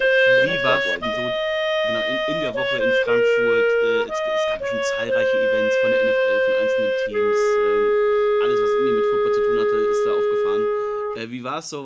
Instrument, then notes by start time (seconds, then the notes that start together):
clarinet
0.00 C5
0.47 C#5
1.01 D#5
2.54 C#5
2.79 C5
3.06 A#4
4.08 D#5
4.59 C#5
5.08 C5
7.11 G#4